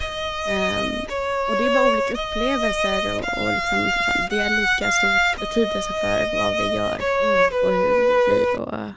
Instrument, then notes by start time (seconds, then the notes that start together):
violin
0.00 D#5
1.09 C#5
2.14 D#5
3.22 F5
4.30 F#5
4.81 F5
5.37 D#5
6.99 C#5
7.50 B4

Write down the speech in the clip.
Ehm, och det är bara olika upplevelser och, och liksom, det är lika stor betydelse för vad vi gör Mm. och hur vi blir och